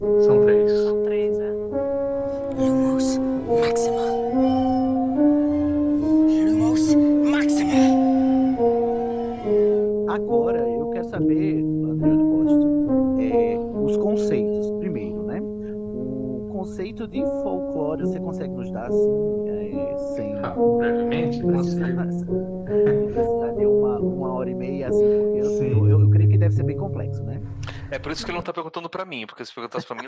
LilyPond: \new Staff \with { instrumentName = "tuba" } { \time 4/4 \tempo 4 = 70 gis2 cis'4 c'4 | ais4 c'4 d'4 dis'4 | d'4 c'4 ais4 gis4 | ais4 dis4 dis'8 d'8 c'8 ais8 |
gis1 | cis'4 fis4 gis4 cis'4 | ais4 f4 fis8 gis8 ais8 gis8 | fis4 gis4 gis,4 cis4 | }